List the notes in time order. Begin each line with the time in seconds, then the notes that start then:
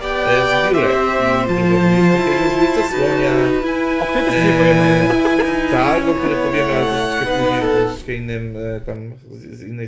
0.00 B3 G4 D5 G5
0.73 C4 C5 E5
1.45 F3 F4 A5
2.17 E4
2.90 D#4 F#4 B4
3.62 E4 G#5
4.36 E3
5.05 E4
5.43 D#4
5.78 C#4 C#5
6.18 B3
6.52 A3 F#5
7.22 B3 D#4 B4
7.60 A4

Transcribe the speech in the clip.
e, zbiórek. I dużo mówiliśmy kiedyś o zbiórce słonia. O której też dzisiaj powiemy. E, tak, o której powiemy, ale troszeczkę później, w troszeczkę innym, e, tam z, z innej